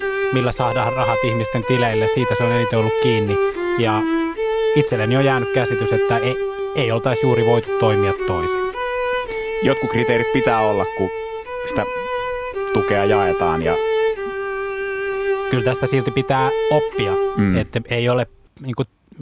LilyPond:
\new Staff \with { instrumentName = "violin" } { \time 4/4 \tempo 4 = 110 g'4 c''2 b'8 a'8 | b'4 a'4 g'8 f'8 e'4 | a'4 g'2.~ | g'4 a'4 g'4 fis'4 |
b'4 a'2.~ | a'4 b'2 g'4~ | g'4 a'4 g'2~ | g'2 a'4 g'4 | }